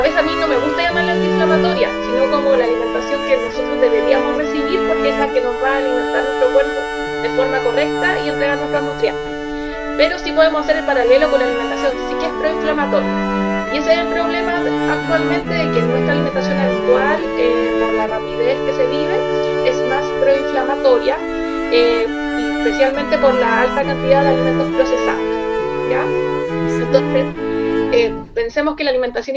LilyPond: <<
  \new Staff \with { instrumentName = "violin" } { \time 4/4 \tempo 4 = 68 e''4 d''2 cis''4 | d''4 e''4 fis''2~ | fis''2. e''8 fis''8~ | fis''2~ fis''8 e''4.~ |
e''8 fis''4 e''8 d''4. cis''8~ | cis''8 d''2.~ d''8 | e''4 fis''4 e''4 d''4 | cis''8 b'2~ b'8 a'4 | }
  \new Staff \with { instrumentName = "violin" } { \time 4/4 cis''8 b'8 a'4 b'4 a'4~ | a'1~ | a'1~ | a'8 cis''4 fis'4 b'4 a'8~ |
a'4. gis'4 a'4.~ | a'1~ | a'2 b'4 gis'4 | a'2 gis'4 e'4 | }
  \new Staff \with { instrumentName = "viola" } { \time 4/4 gis'4 fis'4 e'2 | d'4 cis'4 d'2~ | d'1~ | d'8 cis'4 d'2 cis'8~ |
cis'8 d'8 cis'8 b4 fis'4 e'8~ | e'8 fis'2.~ fis'8 | e'4 d'4 b4 e'4~ | e'4 fis'4 e'8 d'8 cis'4 | }
  \new Staff \with { instrumentName = "cello" } { \time 4/4 cis'4 fis4 gis4 a4 | b4 a4 d'2 | d2~ d8 d'4. | cis'8 b8 ais8 b8 a8 g4 a8~ |
a8 d4 e4 fis8 gis8 a8~ | a8 d2~ d8 d'4 | cis'4 d'4 gis4 e4 | a4 d4 e4 a,4 | }
>>